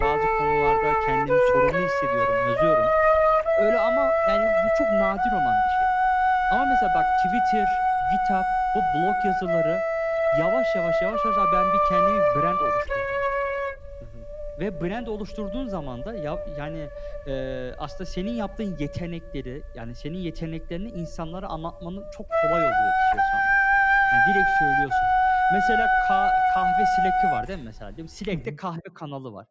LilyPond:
\new Staff \with { instrumentName = "flute" } { \time 4/4 \tempo 4 = 70 a'4. b'8 cis''4 dis''4 | e''2 fis''2~ | fis''2. e''4~ | e''4 d''2 cis''4 |
d''1~ | d''1~ | d''2 e''8 fis''8 g''4~ | g''4 fis''2. | }